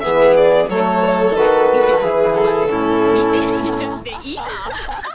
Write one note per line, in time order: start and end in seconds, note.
0.00 0.68 E3
0.00 0.68 B3
0.00 0.69 G#4
0.00 0.33 E5
0.35 0.69 D5
0.68 1.35 F#3
0.68 1.36 A3
0.68 2.01 A4
0.68 1.36 C#5
1.35 2.02 D#3
1.35 2.01 F#4
1.35 2.32 B4
2.01 2.69 E3
2.01 2.68 E4
2.01 2.68 G#4
2.32 3.99 A4
2.68 4.03 A2
2.68 4.01 C#4
2.68 4.04 E4